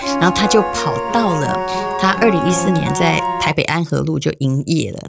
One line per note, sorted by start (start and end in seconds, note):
0.00 0.36 C#4
0.00 1.42 F4
0.00 3.53 C#5
0.00 0.73 G#5
0.36 0.72 B3
0.72 1.07 A#3
0.72 2.14 A#5
1.08 1.43 G#3
1.43 1.76 F#3
1.43 2.14 F#4
1.76 2.12 G#3
2.14 2.49 F#3
2.14 2.85 C#4
2.14 2.84 G#5
2.50 2.85 F3
2.84 3.53 F#3
2.84 3.17 F#4
2.84 3.53 A#5
3.17 3.52 F4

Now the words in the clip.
然后他就跑到了，他二零一四年在台北安和路就营业了。